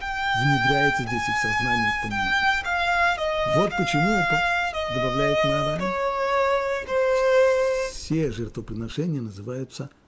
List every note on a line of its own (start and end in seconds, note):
0.00 1.05 G5
1.06 2.10 G#5
2.10 2.63 G5
2.64 3.17 F5
3.17 3.69 D#5
3.70 4.73 F5
4.73 5.78 D#5
5.79 6.84 C#5
6.87 7.92 C5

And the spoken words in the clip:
внедряется здесь и в сознание, и в понимание. Вот почему, добавляет мораль, все жертвоприношения называются